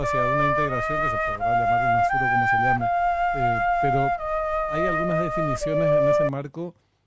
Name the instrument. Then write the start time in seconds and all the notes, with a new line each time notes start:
flute
0.02 D5
0.67 D#5
1.39 F5
2.08 G5
2.79 F5
4.18 D#5
5.60 D5